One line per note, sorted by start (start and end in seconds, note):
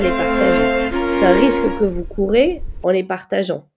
0.00 0.91 A3
0.00 0.90 C4
0.00 0.90 C5
0.00 0.91 F5
0.90 1.82 A#3
0.90 1.81 C#4
0.90 1.81 F4
0.90 1.84 A#4